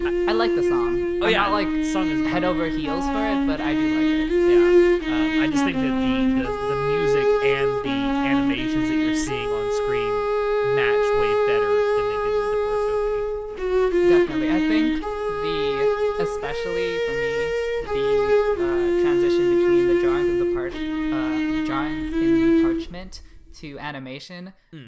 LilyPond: \new Staff \with { instrumentName = "viola" } { \time 4/4 \tempo 4 = 84 f'2 dis'2 | cis'4 dis'4 f'4 dis'8. cis'16 | c'4 gis'2 cis'4 | dis'4 gis'2.~ |
gis'2. fis'8 f'8 | dis'4 gis'2 ais'4~ | ais'4 gis'4 f'2~ | f'4 dis'2 e'4 | }